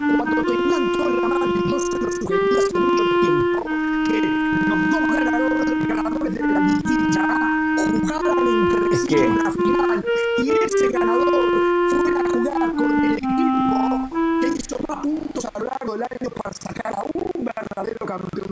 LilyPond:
\new Staff \with { instrumentName = "clarinet" } { \time 4/4 \tempo 4 = 132 d'8 dis'8 f'2.~ | f'4 g'4 f'2 | dis'1~ | dis'2 d'4 dis'4~ |
dis'2 f'2 | e'4 f'4 ais'4 a'8 g'8 | f'2.~ f'8 e'8 | d'4 c'2 e'4 | }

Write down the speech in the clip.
Cuando tenían todo en la mano, y yo se lo sugerí hace mucho tiempo, que los dos ganadores, ganadores de la liguilla jugaran entre sí que- una final y ese ganador fuera a jugar con el equipo que hizo más puntos a lo largo del año para sacar a un verdadero campeón